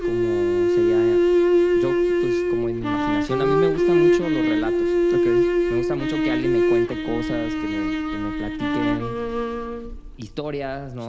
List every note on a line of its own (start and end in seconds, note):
0.00 2.82 F4
2.82 3.27 D4
3.29 3.74 G4
3.76 4.21 F4
4.21 4.63 D#4
4.63 5.99 F4
5.99 6.42 D#4
6.42 6.87 F4
6.90 8.59 D#4
8.59 8.99 D4
8.99 9.89 A#3